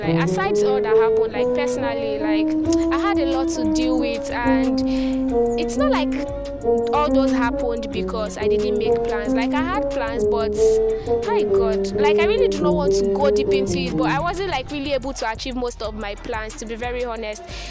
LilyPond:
\new Staff \with { instrumentName = "tuba" } { \time 4/4 \tempo 4 = 136 e8 fis8 gis4 a4 b4 | cis'4 dis'4 e'2 | dis'4 cis'4 c'2 | ais4 c'4 cis'4 ais4 |
c'4 cis'4 fis4 gis4 | ais4 c'4 cis'4 gis4 | a4 ais8 gis8 g4 gis4 | g8 f8 g4 gis8 g8 f8 dis8 | }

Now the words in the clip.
Like aside all that happened, like personally, like I had a lot to deal with, and it's not like all those happened because I didn't make plans. Like I had plans, but my God, like I really do not want to go deep into it, but I wasn't like really able to achieve most of my plans, to be very honest.